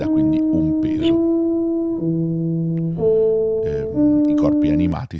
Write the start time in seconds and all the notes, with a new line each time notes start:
0.00 D#4
1.00 E4
1.98 E3
2.98 A3
3.93 D4